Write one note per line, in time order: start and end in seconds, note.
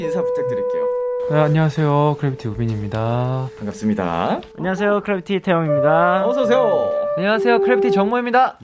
0.00 1.61 B4
1.61 5.66 A4
5.66 7.28 D5
7.32 8.11 G4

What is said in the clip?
인사 부탁드릴게요. 네, 안녕하세요. 크래비티 우빈입니다. 반갑습니다. 안녕하세요. 크래비티 태영입니다. 어서오세요. 안녕하세요. 크래비티 정모입니다.